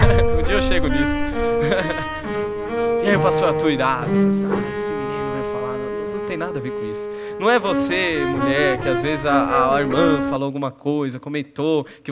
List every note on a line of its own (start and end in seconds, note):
0.00 0.44 A#3
0.46 0.89 C4
0.89 1.32 D4
1.32 1.78 A#3
1.79 2.24 D#4
2.24 2.68 G#3
2.68 3.13 A#3
3.14 4.04 D#3
4.05 4.50 G3
4.53 7.67 G#3
7.67 7.89 C#4
7.89 8.12 D#4
8.12 8.35 F4
8.37 8.55 C#4
8.55 8.77 F#4
8.81 9.03 F4
9.03 9.25 D#4
9.25 9.48 C#4
9.48 9.69 B3
9.69 9.92 G#3
9.92 10.36 C#4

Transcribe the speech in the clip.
um dia eu chego nisso. E aí o pastor Arthur irado, assim, ah, esse menino veio falar, não, não, tem nada a ver com isso. Não é você, mulher, que às vezes a, a, irmã falou alguma coisa, comentou que